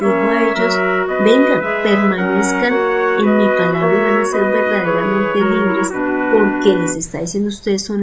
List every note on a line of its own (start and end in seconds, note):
0.00 0.55 A#3
0.00 0.55 C#4
0.00 0.55 C#5
0.00 1.07 E5
0.55 1.07 F#3
0.55 1.62 F#4
0.55 1.08 A#4
1.07 1.60 B3
1.07 2.17 B4
1.07 1.61 D#5
1.61 2.16 G#3
1.61 2.15 G#4
1.61 2.15 E5
2.17 2.68 F#3
2.17 2.70 C#4
2.17 2.69 A#4
2.17 3.24 F#5
2.68 3.21 A#3
2.68 4.83 F#4
2.68 3.22 C#5
3.21 3.74 B3
3.21 3.76 B4
3.21 3.73 D#5
3.73 4.26 E5
3.79 4.29 A#3
3.79 4.33 C#5
4.29 4.83 B3
4.29 5.40 B4
4.29 4.84 D#5
4.83 5.36 E3
4.83 5.36 G#4
4.83 5.92 C#5
5.36 5.91 F#3
5.36 5.63 F#4
5.36 5.89 A#4
5.64 5.91 E4
5.89 6.99 B2
5.89 6.99 D4
5.89 6.97 F#4
5.89 6.99 B4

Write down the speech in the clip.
dijo a ellos, vengan, permanezcan en mi palabra y van a ser verdaderamente libres porque les está diciendo ustedes son